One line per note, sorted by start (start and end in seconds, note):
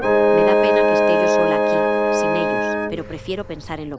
0.00 2.94 G#3
0.00 2.94 D#4
0.00 2.92 C5
0.00 2.93 G#5